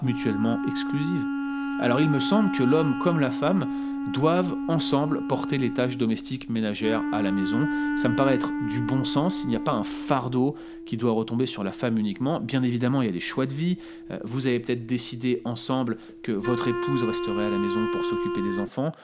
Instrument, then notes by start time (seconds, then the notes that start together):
clarinet
0.00 C#4
6.80 D4
10.18 E4
16.41 F4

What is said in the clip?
mutuellement exclusives. Alors il me semble que l'homme comme la femme doivent ensemble porter les tâches domestiques ménagères à la maison. Ça me paraît être du bon sens, il n'y a pas un fardeau qui doit retomber sur la femme uniquement. Bien évidemment, il y a des choix de vie. Euh, vous avez peut-être décidé ensemble que votre épouse resterait à la maison pour s'occuper des enfants.